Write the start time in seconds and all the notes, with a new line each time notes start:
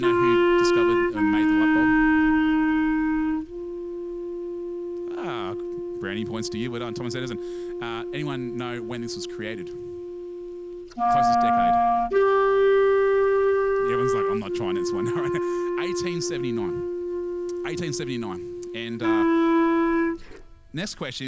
0.00 F4
1.13 D#4
3.42 F4
10.96 A#3
12.10 G4
14.41 F4
19.00 E4